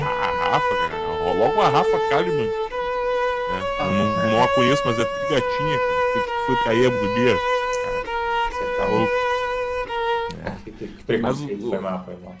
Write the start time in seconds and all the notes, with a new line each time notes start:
0.00 B4
0.91 A4
2.70 B4
3.59 C#5
5.37 B4
6.27 A#4
6.69 B4
8.06 A#4
8.52 B4
9.88 A#4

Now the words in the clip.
a Rafa, cara. Logo a Rafa Kalimann. É, Ah, eu não, é. não a conheço, mas é trigatinha, cara. Que foi trair a guria? Cara, Você tá louco. É. Que, que, que Mas o- foi mal, foi mal.